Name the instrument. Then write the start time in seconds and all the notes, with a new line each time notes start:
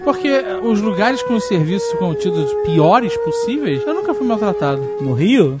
horn
0.00 F#4
0.82 B4
1.67 A#4
2.08 G#4
2.93 A#4
3.53 G#4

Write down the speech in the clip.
Porque os lugares com os serviços contidos piores possíveis, eu nunca fui maltratado. no Rio?